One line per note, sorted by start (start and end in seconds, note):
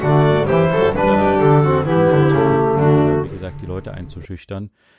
0.00 0.48 D3
0.00 0.48 A3
0.00 0.46 F#4
0.00 0.46 D5
0.46 0.72 E3
0.46 0.94 E4
0.46 0.69 G4
0.46 0.92 C5
0.71 0.97 F#3
0.71 0.95 A4
0.94 1.40 G3
0.94 1.64 D4
0.94 1.38 B4
0.94 1.18 B4
1.18 1.63 G4
1.38 1.86 D3
1.38 1.84 A4
1.63 1.84 C4
1.63 1.85 F#4
1.84 2.09 E3
1.84 2.30 B3
1.84 2.76 E4
1.84 2.79 G4
2.10 2.31 D3
2.31 2.75 C#3
2.31 3.25 A3
2.75 3.22 D3
2.75 3.23 D4
2.75 3.25 F#4